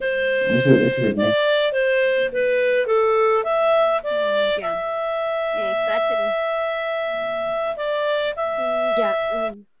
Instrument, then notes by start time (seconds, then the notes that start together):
clarinet
0.00 C5
1.17 D5
1.72 C5
2.32 B4
2.86 A4
3.43 E5
4.03 D5
4.61 E5
7.76 D5
8.35 E5